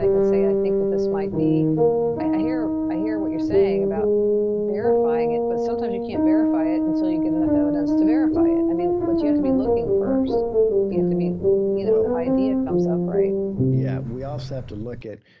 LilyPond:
\new Staff \with { instrumentName = "tuba" } { \time 4/4 \tempo 4 = 137 g2. dis4 | ais4 dis'2. | g4 gis2 ais4~ | ais2 dis'2~ |
dis'4 d'4 dis'4 e'4 | f'8 e'8 d'8 c'8 ais8 g8 c'8 ais8 | a8 g8 f4 g4 a8 b8 | c'4 f4 g4 c4 | }